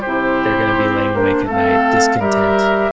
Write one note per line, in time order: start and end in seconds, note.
0.00 0.76 C3
0.00 1.14 E4
0.00 1.45 G4
0.00 1.45 C5
0.76 1.12 C4
1.14 1.44 A#3
1.14 1.48 D4
1.44 2.16 A3
1.44 2.20 C4
1.44 2.19 A4
1.44 2.21 F5
2.18 2.90 G3
2.18 2.91 G4
2.18 2.91 A#4
2.18 2.91 E5